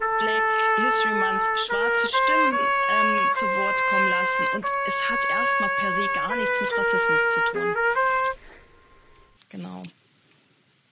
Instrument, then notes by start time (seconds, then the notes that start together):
trumpet
0.00 A4
1.68 A#4
2.12 C5
2.51 C#5
3.35 C5
4.62 C#5
6.29 B4
6.71 A#4
7.55 G#4
7.75 A#4
7.95 C5